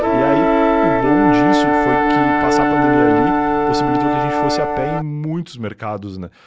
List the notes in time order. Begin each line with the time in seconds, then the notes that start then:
0.00 C#4 E4 A4 E5
1.02 D4 F#5
2.03 D3
4.02 D4